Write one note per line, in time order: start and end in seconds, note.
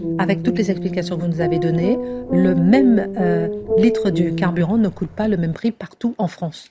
0.00 0.43 E3
0.43 1.34 F3
1.40 1.81 F4
1.81 2.26 B3
2.29 2.72 C4
2.72 3.16 G3
3.16 3.62 G#3
3.68 4.10 A3
4.10 4.56 E3